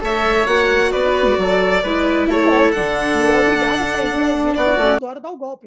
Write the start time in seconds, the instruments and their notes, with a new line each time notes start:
0.00 bassoon A3, viola A4, oboe C#5, violin E5
0.46 bassoon A#3, viola F#4, violin F#5
0.91 bassoon B3, oboe B4, violin D5
1.37 bassoon F#3, oboe A4
1.83 bassoon G#3, viola E4, oboe B4
2.27 bassoon A3, oboe A4, violin C#5
2.71 bassoon D3, viola D4, violin F#5
4.10 bassoon D4
4.54 bassoon B3, oboe F#4, violin D5
4.77 bassoon A3, viola C#4